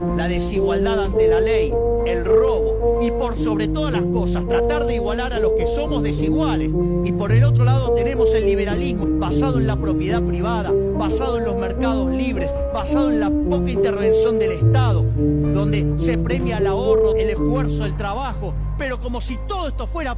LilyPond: \new Staff \with { instrumentName = "tuba" } { \time 4/4 \tempo 4 = 107 f4 g4 a4 ais4 | a4 ais4 dis4 f4 | ais4. a8 ais8 d8 dis4 | f4 ais,4 ais8 a8 g8 f8 |
dis8 d8 c8 dis8 f4 g8 dis'16 a16 | ais4 c'4 cis'4 d'4 | f8 g8 a4 a,4 d4~ | d8 e8 f8 g8 a4 d4 | }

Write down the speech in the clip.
la desigualdad ante la ley, el robo y por sobre todas las cosas tratar de igualar a los que somos desiguales. Y por el otro lado tenemos el liberalismo basado en la propiedad privada, basado en los mercados libres, basado en la poca intervención del Estado, donde se premia el ahorro, el esfuerzo, el trabajo, pero como si todo esto fuera